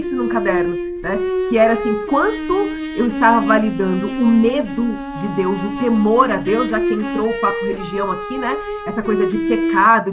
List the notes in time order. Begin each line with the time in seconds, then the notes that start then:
0.01 F4
1.03 F#4
1.56 G#4
2.07 D#4
3.09 C#4
3.60 C4
4.65 C#4
6.45 D#4
6.73 F4
7.00 C#4
7.24 A#4
7.77 G#4
9.05 F#4
9.32 E4